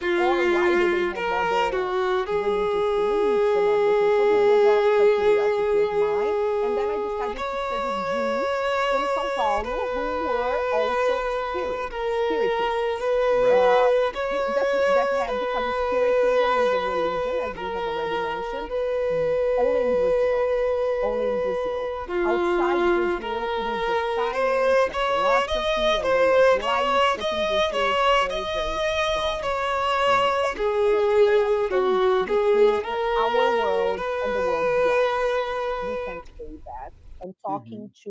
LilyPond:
\new Staff \with { instrumentName = "violin" } { \time 4/4 \tempo 4 = 53 f'4 ais'8 fis'8 gis'2~ | gis'2~ gis'8 cis''4.~ | cis''8 b'2 ais'4 b'8~ | b'8 cis''4 b'2 ais'8~ |
ais'8 b'2. f'8~ | f'8 ais'4 c''8 cis''8 dis''8 c''8 cis''8 | dis''8 cis''8 dis''4 cis''4 gis'4 | fis'8 gis'8 ais'4 b'2 | }